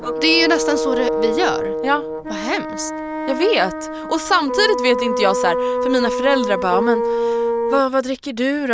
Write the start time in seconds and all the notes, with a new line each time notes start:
0.00 D#3
2.24 D#4
4.45 B3
6.68 A#3